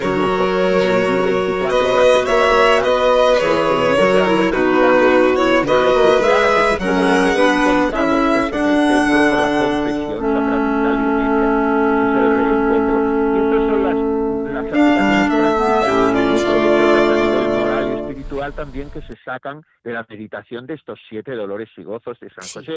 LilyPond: <<
  \new Staff \with { instrumentName = "violin" } { \time 4/4 \tempo 4 = 106 cis''2. dis''4 | e''4 dis''4 cis''2 | b'4. cis''8 dis''4 e''4 | fis''2 e''4 fis''4~ |
fis''2 e''2~ | e''1~ | e''2 f''4 e''4~ | e''8 d''2.~ d''8 | }
  \new Staff \with { instrumentName = "violin" } { \time 4/4 ais'2. b'4 | cis''4 b'2 ais'4 | fis'2 b'2 | ais'4 b'4 a'2~ |
a'1~ | a'1~ | a'1 | g'8 f'2.~ f'8 | }
  \new Staff \with { instrumentName = "clarinet" } { \time 4/4 fis'1~ | fis'2 gis'4 fis'8 e'8 | dis'4. e'8 fis'4 gis'4 | cis'4 d'4 e'4 d'4~ |
d'2 cis'2~ | cis'1~ | cis'2 d'4. b8 | cis'4 a2. | }
  \new Staff \with { instrumentName = "bassoon" } { \time 4/4 fis2. b4 | ais4 b4 e4 fis4 | b,2 b8 ais8 gis4 | fis4 b4 cis'4 d'4 |
d2 a2~ | a1~ | a2 d'8 g8 a4 | a,4 d2. | }
>>